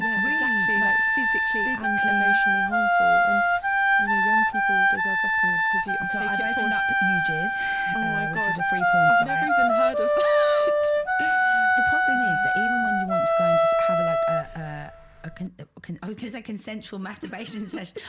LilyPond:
\new Staff \with { instrumentName = "clarinet" } { \time 4/4 \tempo 4 = 133 a''1 | g''2 f''2 | g''4 a''4 g''4 a''4~ | a''4 g''2.~ |
g''2~ g''8 a''8 g''8 f''8~ | f''8 g''8 f''8 e''8 d''2~ | d''8 fis''2.~ fis''8~ | fis''4 e''2. | }